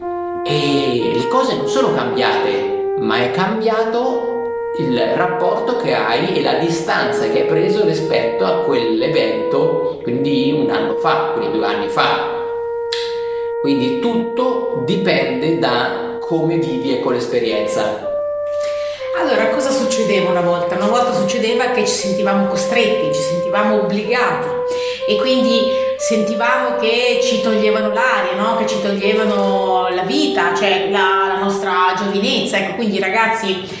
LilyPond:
\new Staff \with { instrumentName = "horn" } { \time 4/4 \tempo 4 = 60 f'4 ais'8 gis'8 g'4. a'8 | ais'2. gis'4 | ais'4 b'4 ais'2~ | ais'1~ |
ais'4. c''8 d''4 c''4~ | c''4. b'8 c''2 | b'4 c''4 d''4 c''4~ | c''4 b'4 g'2 | }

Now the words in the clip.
E le cose non sono cambiate, ma è cambiato il rapporto che hai e la distanza che hai preso rispetto a quell'evento, quindi un anno fa, quindi due anni fa. Quindi tutto dipende da come vivi e con l'esperienza. Allora, cosa succedeva una volta? Una volta succedeva che ci sentivamo costretti, ci sentivamo obbligati e quindi sentivamo che ci toglievano l'aria, no? che ci toglievano la vita, cioè la, la nostra giovinezza. Ecco, quindi i ragazzi